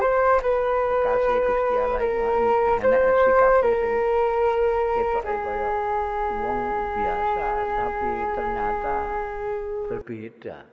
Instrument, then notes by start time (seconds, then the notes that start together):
flute
0.00 C5
0.42 B4
1.99 A#4
2.82 C5
3.62 A#4
5.24 G#4